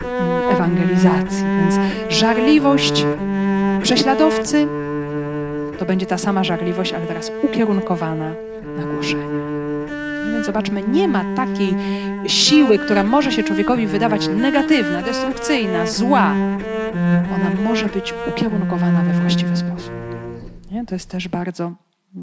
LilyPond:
\new Staff \with { instrumentName = "cello" } { \time 4/4 \tempo 4 = 94 b4 fis4 g4 a4 | d4 g4 a4 d4~ | d4 a2.~ | a4. d2 d'8~ |
d'8 g2. c'8 | d'8 dis'4 dis4 dis'8 d'8 c'8 | ais8 a8 g4 a8 f8 g8 a8 | ais4 f2 ais,4 | }